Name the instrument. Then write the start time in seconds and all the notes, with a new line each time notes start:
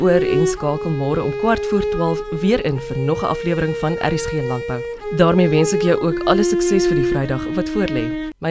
viola
0.00 F#4
0.56 G#4
2.76 A#4
5.00 G#4
6.09 F4
7.22 D#4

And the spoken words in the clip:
oor en skakel môre om kwart voor 12 weer in vir nog 'n aflewering van RSG Landbou. daarmee wens ek jou ook alle sukses vir die Vrydag wat voorlê. My